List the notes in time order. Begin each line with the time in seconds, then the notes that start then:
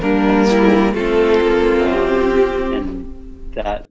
0.00 G3 A#3 D4 A#4
0.49 E4
0.93 A3 C4 F4 A4
1.41 A#3
1.88 C4 G4